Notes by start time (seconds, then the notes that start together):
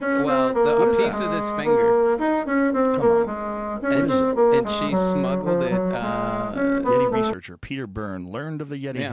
0.00 C#4
0.27 C4
0.54 A#3
1.11 G#3
1.64 A#3
2.18 D#4
2.46 C#4
2.73 C4
3.00 A#3
3.25 G#3
3.82 C#4
4.07 C4
4.35 A#3
4.64 G#3
4.90 F#3
5.44 F3
5.70 F#3
6.01 G#3
6.54 C#4
6.84 B3
7.10 A3